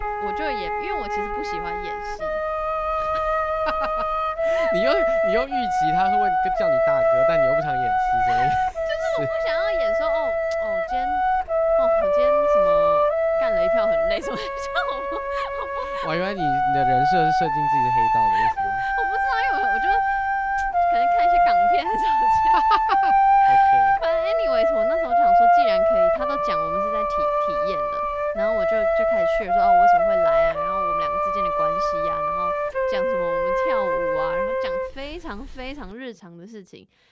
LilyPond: \new Staff \with { instrumentName = "flute" } { \time 4/4 \tempo 4 = 55 gis'2 dis''2 | e''4 fis''4 e''4 fis''4 | e''2 fis''8 e''8 d''4 | e''4 cis''2 fis''4 |
a''4 g''2 f''4 | a''4 g''4 e''4 f''8 e''8 | d''2 e''4 f''8 e''8 | d''2 c''2 | }